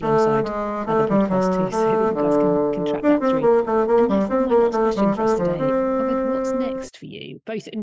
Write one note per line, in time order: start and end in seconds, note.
0.02 0.43 A3
0.43 0.86 G#3
0.86 1.07 A3
1.08 1.29 G3
1.29 1.70 F#3
1.70 2.13 A3
2.13 2.99 D3
3.02 3.20 D4
3.20 3.41 C4
3.41 3.62 A#3
3.65 3.86 A3
3.86 4.08 A#3
4.08 4.29 G3
4.29 4.48 C4
4.48 4.70 A#3
4.71 4.93 A3
4.96 5.16 G3
5.16 5.37 A3
5.37 5.57 F3
5.57 6.86 C4